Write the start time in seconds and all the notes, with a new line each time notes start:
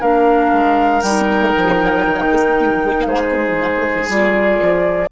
0.00 A#3 D4 A#4 F5
0.52 G#3
1.01 G3 D#4 G5
1.56 F3
2.06 D#3
3.06 G#3 G#4 C5
4.08 G3 F4 D5
4.61 F3